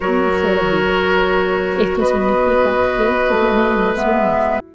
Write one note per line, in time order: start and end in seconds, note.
0.00 1.97 F#3
0.00 3.96 F#4
0.00 1.98 A#4
0.00 1.97 C#5
1.97 3.29 B3
1.97 4.60 B4
1.97 3.95 D#5
3.29 3.95 A3
3.95 4.60 G#3
3.95 4.60 B3
3.95 4.60 E5